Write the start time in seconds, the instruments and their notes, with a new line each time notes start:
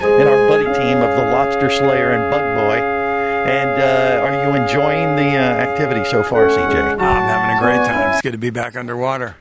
0.00 tuba G#3, trombone G#4, horn C5, trumpet G#5
0.62 tuba C#4, horn C#5, trumpet F5
6.32 tuba A3, trombone C#4, trumpet F#5
6.66 tuba G#3
6.97 tuba F#3, trombone F#4, trumpet A5
7.60 tuba B3, horn D5, trumpet G#5
7.91 tuba C#4, trombone E4, horn E5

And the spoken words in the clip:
and our buddy team of the Lobster Slayer and Bug Boy. And uh, are you enjoying the uh, activity so far, CJ? I'm having a great time. It's good to be back underwater.